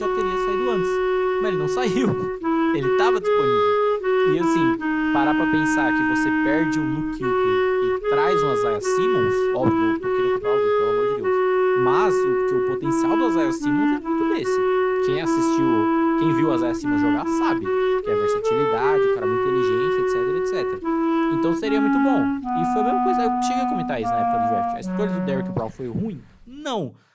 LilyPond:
\new Staff \with { instrumentName = "clarinet" } { \time 4/4 \tempo 4 = 75 fis'2. e'8 fis'8 | gis'4 fis'8 e'8 dis'2~ | dis'4 fis'4 gis'4 fis'4 | e'8 fis'8 gis'4 fis'2 |
e'4 d'8 e'8 fis'4 e'4~ | e'4 d'8 e'8 fis'8 gis'8 a'8 g'8 | fis'2 e'4 cis'4 | b2 ais4 fis4 | }